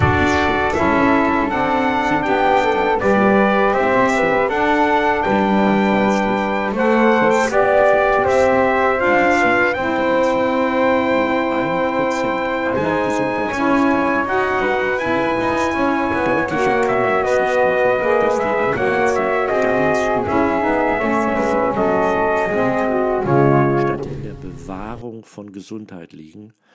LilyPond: <<
  \new Staff \with { instrumentName = "trumpet" } { \time 4/4 \tempo 4 = 80 d''4 e''4 fis''4 g''4 | d''4 e''4 fis''4 g''4~ | g''4 fis''8. g''16 d''4 e''4 | f''4 g''2.~ |
g''4 gis''2 fis''4 | gis''2 fis''8 e''8 dis''4~ | dis''8 e''8 fis''8 e''8 dis''4 e''4~ | e''4 dis''2 cis''4 | }
  \new Staff \with { instrumentName = "flute" } { \time 4/4 a'2. g'8 a'8 | b'4 c''8 b'8 a'4 b'4~ | b'4 c''4 d''4 c''4~ | c''8 b'8 c''2.~ |
c''2 cis''4. b'8~ | b'4 cis''2 b'4~ | b'4 cis''4 gis'2 | cis''8 b'8 a'4 gis'8 fis'8 f'4 | }
  \new Staff \with { instrumentName = "saxophone" } { \time 4/4 fis'4 e'4 d'2 | g'2 d'2~ | d'4 a'4 g'2 | f'4 e'2.~ |
e'4 dis'4 e'4 fis'4 | e'2 fis'2 | gis'4 fis'2 e'8 dis'8 | cis'2 c'4 gis4 | }
  \new Staff \with { instrumentName = "double bass" } { \time 4/4 d'4 cis'4 c'4 b4 | g4 c'4 d'4 g4~ | g4 a4 b4 c'4 | d'4 c'2.~ |
c'4 gis4 cis'4 dis'4 | e'8 dis'8 cis'8 b8 ais4 b4 | ais8 gis8 ais4 c'4 cis'8 b8 | a8 gis8 fis4 gis4 cis4 | }
>>